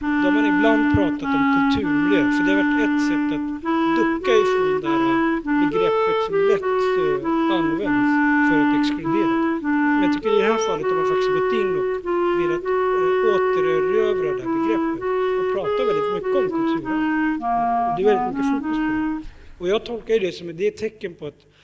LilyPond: \new Staff \with { instrumentName = "clarinet" } { \time 4/4 \tempo 4 = 100 d'2 cis'4 d'4~ | d'2 e'4 fis'4 | e'4 d'8 a'4 g'8 fis'4 | e'4 d'2 e'4 |
d'4 a'4 fis'2 | f'4 fis'2. | e'4 fis'4 gis'4 fis'8 e'8 | dis'4 ais4 b8 cis'8 dis'4 | }